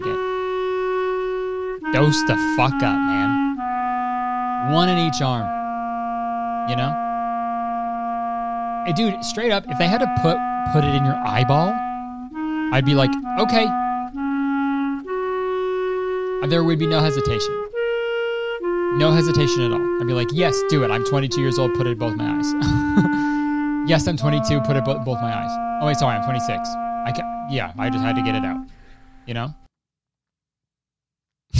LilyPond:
\new Staff \with { instrumentName = "clarinet" } { \time 4/4 \tempo 4 = 67 fis'2 dis'4 cis'4 | b2 ais2~ | ais2~ ais8. b4~ b16~ | b4.~ b16 dis'8 cis'8 b4 cis'16~ |
cis'8. fis'2 gis'4 ais'16~ | ais'8. f'2 g'4 f'16~ | f'8 dis'16 d'2~ d'16 a4 | ais2. c'4 | }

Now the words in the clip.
get dose the fuck up, man. One in each arm. You know? Hey, dude, straight up, if they had to put put it in your eyeball, I'd be like, okay. There would be no hesitation. No hesitation at all. I'd be like, yes, do it. I'm 22 years old. Put it in both my eyes. yes, I'm 22. Put it both my eyes. Oh wait, sorry, I'm 26. I ca- yeah, I just had to get it out. You know.